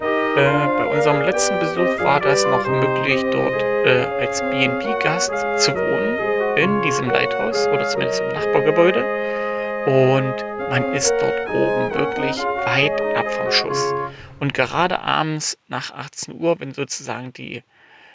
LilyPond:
<<
  \new Staff \with { instrumentName = "trumpet" } { \time 4/4 \tempo 4 = 136 dis''4 f''2 g''4 | dis''8 f''8 d''4 c''4 dis''4~ | dis''4 f''2 fis''4 | f''4 dis''2 cis''4 |
fis''4 f''4 dis''2~ | dis''1 | f''4 fis''4 gis''4 fis''4 | f''4 dis''2 cis''4 | }
  \new Staff \with { instrumentName = "horn" } { \time 4/4 ais'4. c''8 d''2 | c''8 d''8 b'4 g'4 c''4~ | c''4 cis''2.~ | cis''2 c''4 gis'4 |
cis''2. c''4~ | c''1 | cis''2 c''4 ais'4 | gis'8 cis''4. c''4 gis'4 | }
  \new Staff \with { instrumentName = "trombone" } { \time 4/4 g'4 f'4 ais'8 gis'8 g'4~ | g'8 gis'8 g'8 f'8 dis'4 g'4 | gis'2. fis'4 | gis'4 ais'4 gis'8 fis'8 f'4 |
fis'4 gis'4 ais'4 gis'4~ | gis'1~ | gis'4 ais'4 dis'4 cis'8 dis'8 | f'8 fis'8 gis'8 dis'8 gis'8 fis'8 f'4 | }
  \new Staff \with { instrumentName = "tuba" } { \time 4/4 dis'4 d'4 ais4 b4 | c'8 f8 g4 c4 c'4 | gis4 cis'4 c'4 ais4 | gis4 fis4 gis4 cis4 |
ais4 gis4 fis4 gis4~ | gis1 | cis'8 c'8 ais4 gis4 ais8 c'8 | cis'4 gis2 cis4 | }
>>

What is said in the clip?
äh, bei unserem letzten Besuch war das noch möglich, dort äh, als BB-Gast zu wohnen in diesem Lighthouse oder zumindest im Nachbargebäude. Und man ist dort oben wirklich weit ab vom Schuss. Und gerade abends nach 18 Uhr, wenn sozusagen die